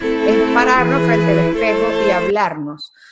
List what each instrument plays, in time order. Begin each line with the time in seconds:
0.00 cello A3, viola C4, violin E4 A4
0.73 cello E3, viola E4, violin G#4 B4
1.52 cello A3, violin A4 C5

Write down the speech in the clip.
es pararnos frente al espejo y hablarnos.